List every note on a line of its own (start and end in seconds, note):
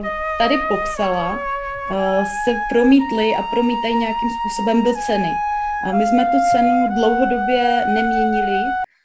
0.02 0.96 D#5
0.96 1.94 C#5
1.96 2.94 G#5
2.98 4.94 A#5
4.94 5.91 G#5
5.91 6.89 F5
6.89 8.84 F#5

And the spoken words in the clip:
tady popsala, se promítly a promítají nějakým způsobem do ceny. My jsme tu cenu dlouhodobě neměnili